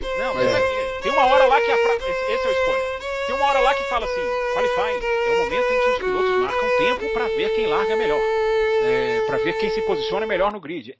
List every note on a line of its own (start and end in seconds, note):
0.02 1.01 C5
1.01 1.25 C#5
1.25 1.48 C5
1.48 1.98 A#4
2.00 3.00 C5
3.00 4.00 C#5
4.00 5.00 B4
5.00 5.49 A#4
5.49 5.99 B4
6.01 6.48 F#4
6.48 6.98 B4
6.99 10.49 A4